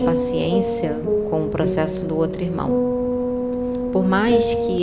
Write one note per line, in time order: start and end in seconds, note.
0.00 0.50 B3
0.50 1.03 A#3
1.04 1.58 G#3
1.60 2.65 F#3
2.65 4.26 B3
4.29 4.78 A#3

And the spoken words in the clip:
paciência com o processo do outro irmão. Por mais que